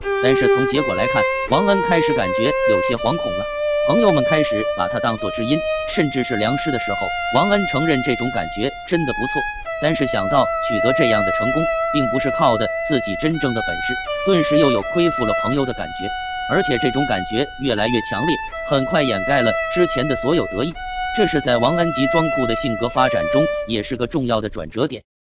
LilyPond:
\new Staff \with { instrumentName = "violin" } { \time 4/4 \tempo 4 = 81 g'4 c''4 ais'4 c''4 | d''2. dis''4 | f''1 | gis''4 e''2.~ |
e''2 fis''4 d''4 | e''4 fis''2. | a''4 e''2. | fis''4 e''2 d''4 | }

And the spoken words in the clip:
但是从结果来看，王恩开始感觉有些惶恐了。朋友们开始把他当作知音，甚至是良师的时候，王恩承认这种感觉真的不错。但是想到取得这样的成功，并不是靠的自己真正的本事，顿时又有亏负了朋友的感觉。而且这种感觉越来越强烈，很快掩盖了之前的所有得意。这是在王恩吉装酷的性格发展中，也是个重要的转折点。